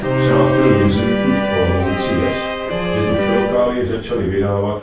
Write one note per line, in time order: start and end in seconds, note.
0.00 0.91 C3
0.00 0.89 D#4
0.00 0.90 G4
0.00 0.92 C5
0.89 1.80 G3
0.89 2.68 G4
0.89 1.81 B4
0.95 1.85 D5
1.80 2.70 C4
1.80 3.14 C5
1.80 2.69 D#5
2.69 3.15 F3
2.69 3.13 G#4
2.69 3.59 D5
3.13 3.60 G3
3.13 3.58 G4
3.13 3.59 B4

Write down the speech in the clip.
přátel jezuitů v Olomouci je, že tu filokálii začali vydávat